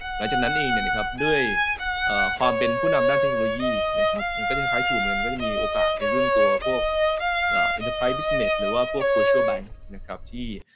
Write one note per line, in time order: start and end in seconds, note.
0.00 1.17 F#5
1.17 1.77 G#5
1.79 2.39 F#5
2.40 3.59 C#5
3.59 4.18 D#5
4.18 5.38 F5
5.39 5.99 D#5
5.99 6.59 C#5
6.61 7.19 D#5
7.19 7.79 F5
7.80 9.00 D#5
9.00 9.60 C#5